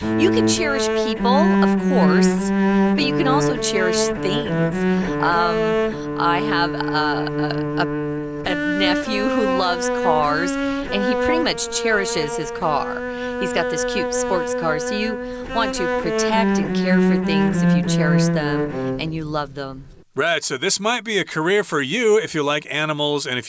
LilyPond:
\new Staff \with { instrumentName = "cello" } { \time 4/4 \tempo 4 = 101 a,4 a4 g4 fis4 | g4 d4 a4 d8 e8 | fis8 d8 a4 d2~ | d2~ d16 d'4 c'8.~ |
c'16 b4 cis'4 b4 ais8.~ | ais4~ ais16 b2~ b8.~ | b2 c'8 b8 a8 g8 | fis4 g8 f8 e4 d8 c8 | }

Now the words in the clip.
You can cherish people, of course. But you can also cherish things. Um, I have a, a, a a nephew who loves cars and he pretty much cherishes his car. He's got this cute sports car. So you want to protect and care for things if you cherish them and you love them. Right, so this might be a career for you if you like animals and if